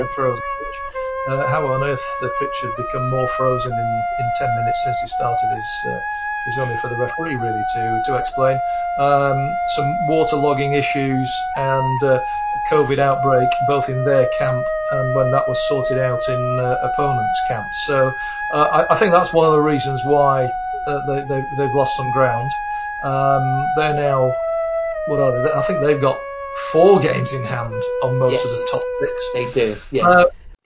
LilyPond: \new Staff \with { instrumentName = "flute" } { \time 4/4 \tempo 4 = 65 cis''4 c''4 cis''4 dis''4 | f''4. fis''8 gis''2 | fis''4 f''2. | fis''8 ais''8 gis''4 f''4 dis''4~ |
dis''2 fis''4 gis''4~ | gis''4 fis''2 gis''4~ | gis''4 fis''4 e''4 dis''4 | cis''2 b'2 | }